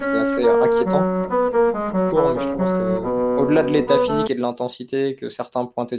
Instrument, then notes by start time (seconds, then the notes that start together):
bassoon
0.00 C#4
0.42 A#3
0.85 F#3
1.29 B3
1.52 A#3
1.73 G#3
1.92 F#3
2.14 E3
2.34 C#3
2.57 F#3
3.01 B2
3.86 B3
4.07 A3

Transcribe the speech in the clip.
c'est assez inquiétant. Pour, mais je pense que au-delà de l'état physique et de l'intensité que certains pointaient